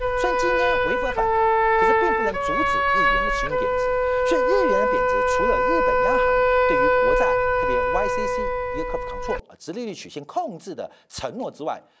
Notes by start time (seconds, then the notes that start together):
0.00 B4
1.16 A4
2.33 C#5
3.50 B4